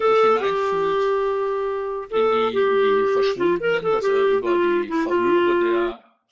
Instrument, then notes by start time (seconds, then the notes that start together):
clarinet
0.00 A4
0.39 G4
2.10 A4
2.52 G4
3.36 F4
3.60 A#4
3.82 A4
4.01 G4
4.42 F4
4.87 E4
5.07 F4